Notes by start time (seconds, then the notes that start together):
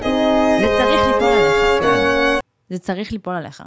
0.00 C4 D#4 G#4 D#5
0.61 G#3 G#4 C5
1.19 C#4 C#5 F5
1.80 A#3 C#4 F#5